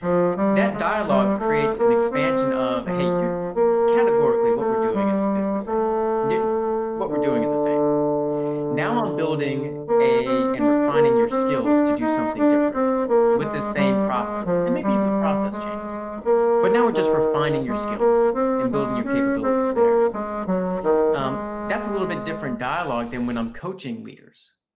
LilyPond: \new Staff \with { instrumentName = "bassoon" } { \time 4/4 \tempo 4 = 85 f8 g8 gis8 g8 a8 ais8 c'4 | f4 ais4. a8 g4 | a2 d2~ | d2 ais8 c'8 d'8 ais8 |
c'8 d'8 dis'8 d'8 c'8 ais8 gis8 g8 | gis8 f8 g4 gis4 ais4 | dis4 gis8 ais8 c'8 gis8 cis'8 c'8 | ais8 gis8 fis8 dis8 gis2 | }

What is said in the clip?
That dialogue creates an expansion of, hey, you're categorically what we're doing is is the same. You're, what we're doing is the same. Now I'm building a and refining your skills to do something different with the same process, and maybe even the process changes. But now we're just refining your skills and building your capabilities there. Um, that's a little bit different dialogue than when I'm coaching leaders,